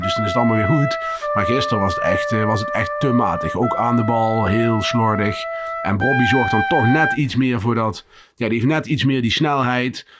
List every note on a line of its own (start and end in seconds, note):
0.00 1.20 E5
1.21 3.61 D5
3.61 5.99 E5
5.99 7.19 G5